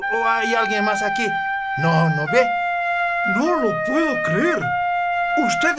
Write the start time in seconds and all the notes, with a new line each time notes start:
0.00 G5
2.27 F5
3.44 D#5
4.60 F5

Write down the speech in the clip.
o hay alguien más aquí? No, no ve. No lo puedo creer. ¿Usted